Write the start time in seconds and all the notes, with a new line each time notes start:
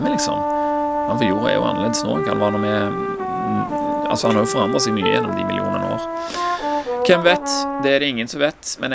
0.00 D4
2.14 G4
3.18 F#4
3.68 D4
4.22 G4
5.01 A4
5.27 E4
6.33 F4
6.61 D4
6.84 B3
7.10 E4
7.27 D4
7.40 C#4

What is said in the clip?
med, liksom. Ja, for jorda er jo annerledes nå. Kan være noe med, mm, altså Han har jo forandra seg mye gjennom de millionene år. Hvem vet? Det er det ingen som vet. Men